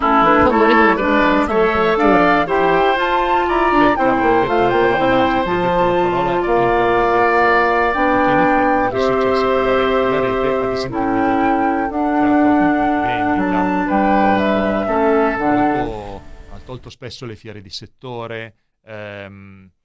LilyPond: <<
  \new Staff \with { instrumentName = "flute" } { \time 4/4 \tempo 4 = 121 a'8 b'8 cis''4 d''4 e''4 | f''4 g''4 a''4 ais''4 | g''4 f''8 g''4. a''4~ | a''4 f''2. |
g''2 e''2~ | e''2 g''2 | fis''2. a''4 | g''4 e''2 fis''4 | }
  \new Staff \with { instrumentName = "oboe" } { \time 4/4 e'4 a'4 b'4 cis''4 | d''4 c''2 d''4 | c''1~ | c''4 d''2.~ |
d''2 c''2~ | c''2 a'2~ | a'1 | b'2 a'2 | }
  \new Staff \with { instrumentName = "clarinet" } { \time 4/4 cis'8 d'8 e'4 d'4 a'4~ | a'4 g'4 f'2 | e'4 f'4 e'4 f'4~ | f'1 |
d'2 g'2~ | g'2 e'2 | d'1~ | d'2 cis'4 d'4 | }
  \new Staff \with { instrumentName = "bassoon" } { \time 4/4 a2 gis4 a4 | d'4 e'4 f'4 e'8 d'8 | c'8 ais8 a8 ais8 c'4 f4~ | f4 ais2. |
b2 c'2~ | c'2 cis'2 | d'2. fis4 | g2 a4 d4 | }
>>